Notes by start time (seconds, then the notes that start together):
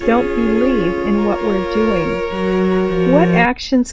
0.00 C#4 F4 G#4 C#5
1.15 A#3 A#4
2.31 F#3 F#4
2.89 F3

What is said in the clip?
don't believe in what we're doing? What actions